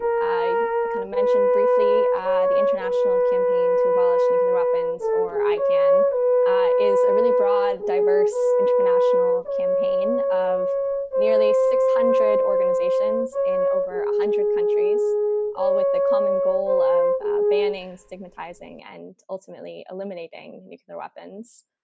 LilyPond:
\new Staff \with { instrumentName = "horn" } { \time 4/4 \tempo 4 = 108 ais'2 b'2 | cis''4 b'2.~ | b'4 a'8 gis'8 cis''4 b'4~ | b'2 gis'4 b'4~ |
b'4 cis''2. | c''1 | cis''4 gis'2. | cis''2 c''4 gis'4 | }